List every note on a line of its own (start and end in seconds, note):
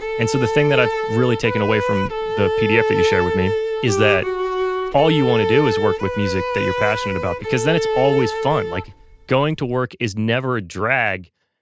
0.00 1.41 A4
1.43 2.09 B4
2.09 3.86 A4
3.86 4.21 G4
4.22 4.92 F#4
4.97 5.98 A4
5.98 7.40 B4
7.43 8.84 A4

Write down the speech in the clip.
And so the thing that I've really taken away from the PDF that you shared with me is that all you want to do is work with music that you're passionate about because then it's always fun. Like going to work is never a drag